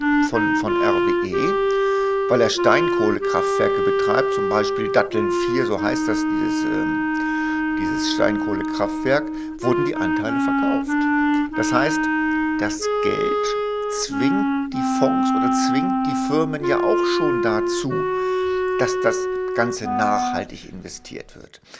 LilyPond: \new Staff \with { instrumentName = "clarinet" } { \time 4/4 \tempo 4 = 94 d'8 dis'8 f'4 g'2 | f'4 g'2. | f'4 dis'2.~ | dis'2. f'8 dis'8 |
cis'4 d'4 dis'2 | gis'2 cis'4 c'4~ | c'2 f'2 | fis'2. b4 | }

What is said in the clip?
von, von RWE weil er Steinkohlekraftwerke betreibt, zum Beispiel Datteln 4, so heißt das, dieses, ähm, dieses Steinkohlekraftwerk, wurden die Anteile verkauft. Das heißt, das Geld zwingt die Fonds oder zwingt die Firmen ja auch schon dazu, dass das Ganze nachhaltig investiert wird.